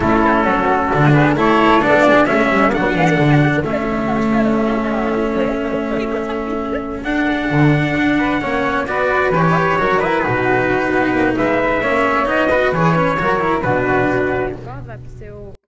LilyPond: <<
  \new Staff \with { instrumentName = "trumpet" } { \time 4/4 \tempo 4 = 132 a'2~ a'8 b'8 cis''4 | d''4 e''4 fis''2 | e''1~ | e''2.~ e''8 fis''8~ |
fis''2.~ fis''8 d''8~ | d''8 cis''4. b'2~ | b'4 e''2 dis''4 | cis''2 b'2 | }
  \new Staff \with { instrumentName = "flute" } { \time 4/4 e'4 fis'4. gis'8 a'4~ | a'8 gis'8 a'2.~ | a'1~ | a'1~ |
a'2 b'8 cis''4 b'8~ | b'4. ais'4 fis'4.~ | fis'4 b'4 cis''4. b'8~ | b'4 ais'4 fis'2 | }
  \new Staff \with { instrumentName = "cello" } { \time 4/4 cis'2 d'4 e'4 | d'4 cis'4 d'2 | cis'1~ | cis'2.~ cis'8 d'8~ |
d'2~ d'8 cis'4 fis'8~ | fis'8 g'4 fis'8 e'8 dis'4.~ | dis'2 cis'4 dis'8 fis'8 | gis'8 cis'8 fis'8 e'8 d'2 | }
  \new Staff \with { instrumentName = "double bass" } { \time 4/4 a4 fis4 d4 a4 | b4 a8 g8 fis8 e8 d4 | a1~ | a2.~ a8 d'8~ |
d'8 d4 d'4 ais4 b8~ | b8 e4 fis4 b,4. | b8 ais8 gis4 ais4 b4 | e4 fis4 b,2 | }
>>